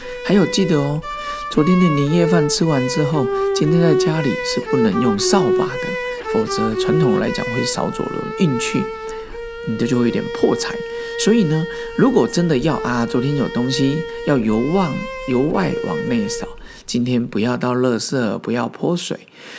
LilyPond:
\new Staff \with { instrumentName = "viola" } { \time 4/4 \tempo 4 = 116 b'2 d''4 cis''4 | a'4 b'4 g'4 fis'4 | b'4 a'8 g'8 fis'4 b'4 | a'8 g'8 fis'4 b'4 a'4~ |
a'2 ais'2~ | ais'1~ | ais'8 a'8 ais'2. | c''2 ais'2 | }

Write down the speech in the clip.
还有记得哦，昨天的年夜饭吃完之后，今天在家里是不能用扫把的，否则传统来讲会少走了运气。你的就会有点破财，所以呢，如果真的要啊，昨天有东西要由望由外往内扫，今天不要到垃圾，不要泼水，